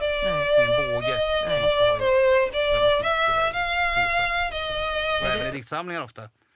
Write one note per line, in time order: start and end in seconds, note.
0.00 1.01 D5
1.01 1.49 D#5
1.49 1.99 D5
1.99 2.49 C5
2.53 3.02 D5
3.02 3.52 E5
3.53 4.51 F5
4.51 5.52 D#5